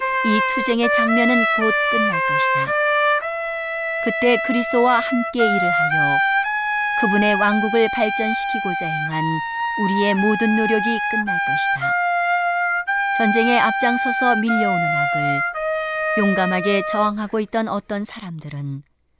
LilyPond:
\new Staff \with { instrumentName = "trumpet" } { \time 4/4 \tempo 4 = 112 c''4. d''8 e''4 d''4 | c''4 d''4 e''2~ | e''2 f''4 g''4 | gis''2 g''2~ |
g''4 ais''2 gis''4~ | gis''4 g''4 f''2 | g''2. f''4~ | f''4 dis''2. | }